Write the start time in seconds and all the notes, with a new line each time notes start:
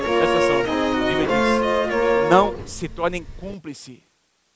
0.00 A#3 F4 A#4 C#5
0.63 C4 D#4 G#4 D#5
0.93 F#4
1.25 A3 F4 C5 F5
1.62 D#5
1.89 A#3 A#4 C#5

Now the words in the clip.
presta atenção, irmãos, a Bíblia diz: não se tornem cúmplice,